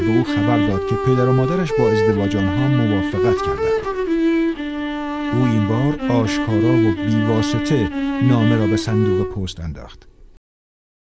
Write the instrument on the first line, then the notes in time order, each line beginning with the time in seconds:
viola
0.00 E4
0.26 D4
0.71 G4
1.68 A4
2.16 D4
3.12 F#4
3.36 G4
3.57 A4
3.84 G4
3.94 F#4
4.06 E4
4.57 D4
5.98 C4
6.25 D4
6.48 E4
6.96 D4
7.90 C#4
8.38 D4
8.59 E4
8.87 F#4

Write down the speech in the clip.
به او خبر داد که پدر و مادرش با ازدواج آنها موافقت کردند. او این بار آشکارا و بیواسطه نامه را به صندوق پست انداخت.